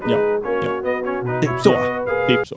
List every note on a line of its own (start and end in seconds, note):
0.00 0.44 G#3
0.00 0.41 D#4
0.00 0.42 G#4
0.00 0.41 B4
0.42 0.83 A#3
0.42 0.82 C#4
0.42 1.64 F#4
0.42 0.83 C#5
0.82 1.02 B3
0.82 1.21 B3
0.82 1.04 D#5
1.04 1.25 C#4
1.04 1.24 C#5
1.21 1.62 B2
1.21 1.46 D#4
1.21 1.44 B4
1.44 1.66 E4
1.44 1.62 C#5
1.62 2.05 B3
1.62 2.07 F#4
1.62 2.44 B4
1.62 2.02 D#5
2.05 2.25 A#3
2.05 2.44 G#4
2.05 2.44 F5
2.25 2.44 G#3